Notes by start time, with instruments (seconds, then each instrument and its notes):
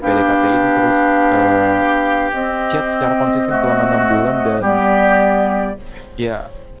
0.00 bassoon B3, clarinet D4, oboe G4, flute F5
2.32 bassoon C4, clarinet C4, flute D#5
3.47 clarinet A3, oboe F#4
4.59 bassoon G3, clarinet B3, oboe G4, flute D5